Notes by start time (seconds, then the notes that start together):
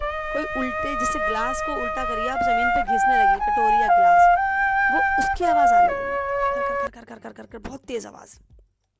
0.00 D#5
2.34 F5
2.86 G5
3.39 G#5
3.88 F5
4.35 G5
5.40 F5
5.88 C#5